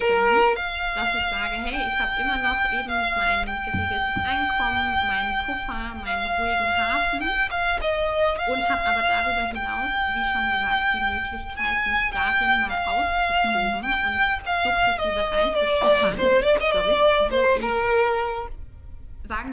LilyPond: \new Staff \with { instrumentName = "violin" } { \time 4/4 \tempo 4 = 104 ais'4 f''2 g''4~ | g''4 f''4 g''2~ | g''2~ g''8 f''4.~ | f''8 g''8 f''8 dis''4 f''4.~ |
f''8 g''2.~ g''8 | gis''4 g''4 f''2 | g''4 f''4 dis''4 d''4 | c''8 d''16 dis''16 d''4 c''8 ais'4. | }